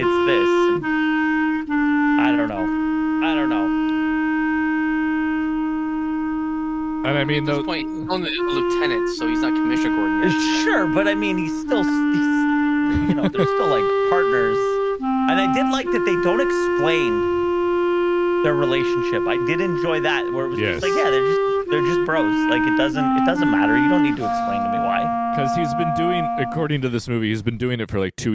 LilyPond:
\new Staff \with { instrumentName = "clarinet" } { \time 4/4 \tempo 4 = 72 f'4 dis'4 d'4 dis'4~ | dis'1~ | dis'2 f'4 dis'4~ | dis'2 d'2 |
g'2 c'4 f'4~ | f'1~ | f'4 g'4 f'8 dis'4 c'8 | d'4 ais2. | }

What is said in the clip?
it's this and i don't know i don't know And I mean, At this though, point, he's only a lieutenant, so he's not Commissioner Gordon yet. Sure, but I mean, he's still, he's, you know, they're still like partners. And I did like that they don't explain their relationship. I did enjoy that, where it was Yes. just like, yeah, they're just they're just bros. Like it doesn't it doesn't matter. You don't need to explain to me why. because he's been doing, according to this movie, he's been doing it for like two